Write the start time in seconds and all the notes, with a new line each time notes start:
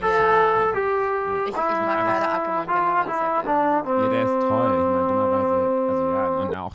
0.02 A4
0.73 G4
1.55 E4
2.67 F4
3.06 E4
3.46 D4
3.84 C4